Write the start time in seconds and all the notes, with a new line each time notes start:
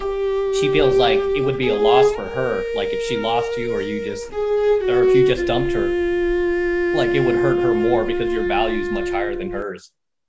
0.00 G4
1.62 G#4
2.14 A#4
4.31 G#4
4.81 F#4
5.36 F4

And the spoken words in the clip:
she feels like it would be a loss for her. Like if she lost you, or you just, or if you just dumped her, like it would hurt her more because your value is much higher than hers.